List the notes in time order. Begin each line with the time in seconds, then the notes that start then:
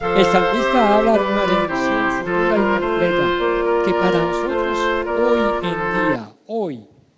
0.00 F3 A4 C5 F5
0.53 C4 G4 E5
1.12 G3 B4 D5
1.42 F4
1.67 C3 E4 G4 C5
2.22 F3 F4 A4
2.54 G3 A#4
2.80 A3 C5
3.08 F3
3.38 A#3 D5
3.64 A#4
4.48 A3 C5
5.05 A#3 A#4 D5
5.61 F3 A4 C5
5.89 D#4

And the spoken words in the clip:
El salmista habla de una redención futura y completa que para nosotros hoy en día, hoy,